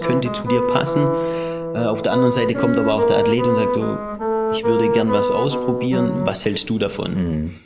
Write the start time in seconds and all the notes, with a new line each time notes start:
0.00 E3
0.23 G#3
0.44 B3
0.82 E3
2.08 B3
2.53 C#4
2.96 A#3
3.36 B3
3.78 G#3
4.18 A3
4.62 A#3
5.06 B3
5.48 B2
5.91 F#3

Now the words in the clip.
könnte zu dir passen. Äh, auf der anderen Seite kommt aber auch der Athlet und sagt, du, ich würde gern was ausprobieren, was hältst du davon? Mhm.